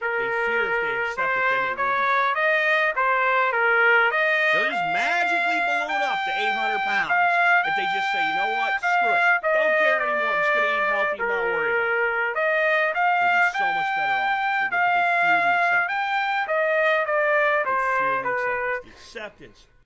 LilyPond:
\new Staff \with { instrumentName = "trumpet" } { \time 4/4 \tempo 4 = 102 ais'2 c''4 cis''4 | dis''4 c''4 ais'4 dis''4 | f''2 g''2 | f''4 g''2 f''4 |
dis''4 d''2 ais'4~ | ais'4 dis''4 f''4 g''4~ | g''4 f''2 g''4 | dis''4 d''4 c''4 b'4 | }